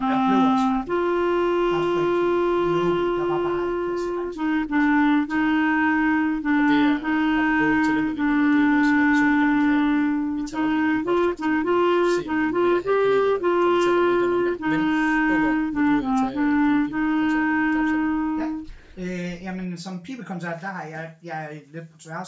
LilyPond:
\new Staff \with { instrumentName = "clarinet" } { \time 4/4 \tempo 4 = 103 c'4. f'2~ f'8~ | f'2.~ f'8 dis'8 | d'4 dis'2 d'4 | dis'2 d'2~ |
d'2 dis'4 f'8 dis'8 | f'4 dis'8 f'8 g'4 f'4~ | f'4 dis'2 d'8 c'8 | d'4 dis'2. | }